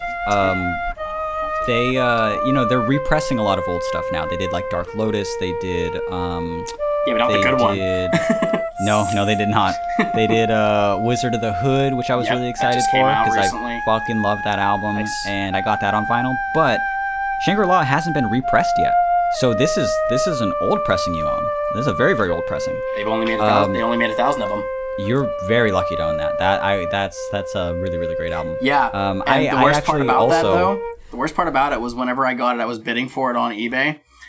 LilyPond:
\new Staff \with { instrumentName = "flute" } { \time 4/4 \tempo 4 = 62 f''4 dis''4 d''4 c''4~ | c''4 ais'2 d''4 | e''4 f''2.~ | f''4 g''4 gis''2 |
g''2. f''4 | dis''4 d''2 c''4~ | c''2 d''2 | c''2. ais'4 | }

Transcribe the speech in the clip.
um, they uh, you know they're repressing a lot of old stuff now. They did like Dark Lotus. They did um, yeah, but not the good one. no, no, they did not. They did uh, Wizard of the Hood, which I was Yep, really excited for because I fucking love that album, Nice. and I got that on vinyl. But Shangri La hasn't been repressed yet, so this is this is an old pressing you own. This is a very very old pressing. They've only made a thousand. Um, they only made a thousand of them. You're very lucky to own that. That I that's that's a really really great album. Yeah. Um, and I, the worst actually part about also that though, the worst part about it was whenever I got it, I was bidding for it on eBay, Uh-huh.